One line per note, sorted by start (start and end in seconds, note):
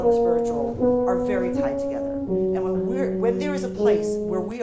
0.00 0.75 A#3
0.79 1.54 B3
1.54 2.27 C#4
2.27 3.77 F#3
3.77 4.51 G#3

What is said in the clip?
and the spiritual are very tied together. And when we're when there is a place where we